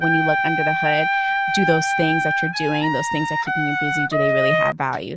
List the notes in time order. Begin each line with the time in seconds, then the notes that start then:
0.00 G5
2.53 G#5
2.81 A#5
3.46 F#5
4.11 D#5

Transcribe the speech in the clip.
when you look under the hood, do those things that you're doing, those things that keeping you busy, do they really have value?